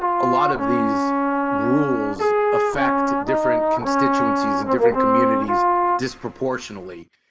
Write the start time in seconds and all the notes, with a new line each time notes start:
0.00 F4
0.58 C#4
2.19 G#4
2.75 C#4
3.26 D#4
3.84 C#4
4.65 C4
4.77 A#3
4.94 C4
5.47 F4